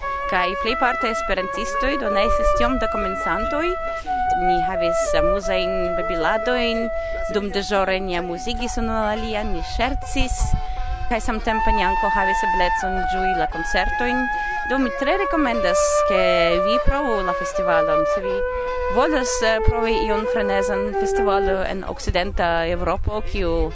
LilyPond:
\new Staff \with { instrumentName = "flute" } { \time 4/4 \tempo 4 = 89 cis''4 e''4 cis''4 d''4 | e''2 fis''4 e''8 d''8 | e''2. fis''4~ | fis''1~ |
fis''4 a''2 fis''4 | gis''2 cis''4 d''4 | e''8 d''8 cis''4 d''4 b'4~ | b'4 a'4 b'4 g'4 | }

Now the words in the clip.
kai play parte esperantistoj do ne estis tiom da i Ni havis amuzajn babiladojn, dum deĵore ni amuzigis unu alian, ni ŝercis, kaj samtempe ni anko havis eblecon ĝui la koncertojn. Do mi tre rekomendas, ke vi provu la festivalon, se vi volas eh, provi ion frenezan festivalo en okcidenta Eŭropo, kiu